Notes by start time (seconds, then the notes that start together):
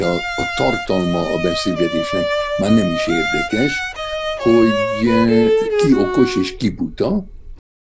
0.00 F5
0.88 D#5
1.75 D5
2.65 D#5
3.08 F5
3.49 F#5
3.95 D#5
4.39 C#5
5.05 B4
5.28 A4
5.70 G#4
5.91 F#4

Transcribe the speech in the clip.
a, a tartalma a beszélgetésnek már nem is érdekes, hogy ki okos és ki buta,